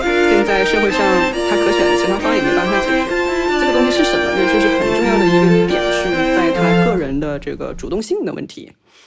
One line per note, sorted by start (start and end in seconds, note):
0.00 0.46 D4
0.00 0.44 F4
0.00 0.90 A#4
0.00 0.43 F5
0.44 1.31 D#4
0.44 0.89 D#4
0.44 0.88 G5
0.88 1.32 C4
0.88 1.33 C5
0.88 1.32 A5
1.32 2.18 A#3
1.32 2.18 F4
1.32 2.20 D5
1.32 2.19 A#5
2.18 2.43 C4
2.18 2.39 D#4
2.18 3.50 C5
2.18 3.08 G5
2.42 2.65 D4
2.42 2.64 F4
2.65 2.85 E4
2.65 2.85 G4
2.85 3.07 C4
2.85 3.07 E4
3.08 4.37 F4
3.08 3.27 F4
3.08 3.94 A5
3.27 3.48 E4
3.48 3.70 D4
3.48 4.35 D5
3.73 3.95 C4
3.94 4.80 A#3
3.94 4.80 G5
4.35 4.80 E4
4.35 5.00 C5
4.80 5.02 A3
4.80 6.10 F4
4.80 5.67 A5
5.01 5.24 G3
5.01 5.23 A#4
5.24 5.67 F3
5.24 5.47 C5
5.47 5.69 A4
5.68 6.12 A#3
5.68 6.10 D5
5.68 6.55 G5
6.10 6.55 C4
6.10 6.54 E4
6.10 6.97 C5
6.54 6.99 F3
6.54 6.97 A4
6.54 6.98 F5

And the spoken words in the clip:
现在社会上他可选的其他方案也没帮他解决，这个东西是什么？这就是很重要的一个点，是在他个人的这个主动性的问题。